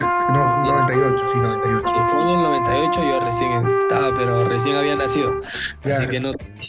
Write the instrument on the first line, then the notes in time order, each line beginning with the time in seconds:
trombone
0.00 F4
0.93 G4
1.83 F4
3.63 G4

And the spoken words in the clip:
No, 98, sí, 98. Fue en el 98, yo recién estaba, pero recién había nacido. Así que no,